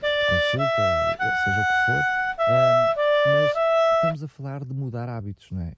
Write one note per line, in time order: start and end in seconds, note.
0.02 0.58 D5
0.58 1.17 E5
1.18 2.36 F#5
2.37 2.96 E5
2.96 3.54 D5
3.54 4.13 E5